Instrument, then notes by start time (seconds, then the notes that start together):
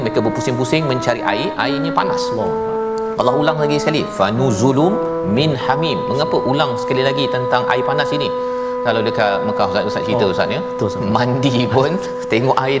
bassoon
0.00 D#4
0.79 E4
1.17 D#4
1.57 C#4
1.97 B3
2.37 A3
3.18 B3
3.56 A3
3.96 G#3
4.35 F#3
4.76 E3
5.57 B3